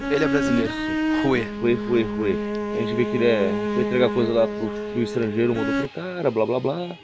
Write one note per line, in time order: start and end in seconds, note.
0.00 0.65 C#4
0.65 1.30 D#4
1.34 5.55 G#3
5.55 5.85 C#4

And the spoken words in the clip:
Ele é brasileiro. Isso. Rue. Rue, Rue, Rue. A gente vê que ele é. Pra entregar coisa lá pro, pro estrangeiro, mandou pro cara, blá blá blá.